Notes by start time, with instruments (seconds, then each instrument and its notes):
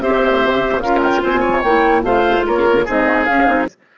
0.00 bassoon C4, clarinet G4, oboe C5, flute E5
0.81 bassoon C#4, clarinet F4, oboe A#4, flute F5
1.02 flute G5
1.21 bassoon C4, oboe C5, flute G#5
1.40 oboe C#5
1.63 bassoon A#3, clarinet E4, flute G5
2.02 bassoon A3, clarinet F4, oboe C5, flute F5
2.46 bassoon A#3, oboe A#4, flute C#5
2.85 bassoon C4, clarinet D#4, oboe G#4, flute D#5
3.25 bassoon C#4, clarinet C#4, flute F5
3.46 bassoon C4, clarinet D#4